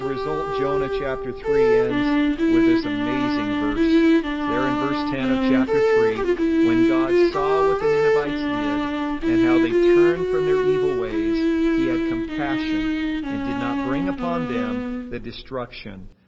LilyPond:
\new Staff \with { instrumentName = "viola" } { \time 4/4 \tempo 4 = 127 g'2. a'4 | d'4 e'4 d'2 | e'4 d'2 c'4 | a'4 g'16 f'16 e'4. f'8 g'8~ |
g'8 a'4 d'2 e'8~ | e'8 f'4 fis'2 e'8~ | e'2 dis'2 | cis'2 b2 | }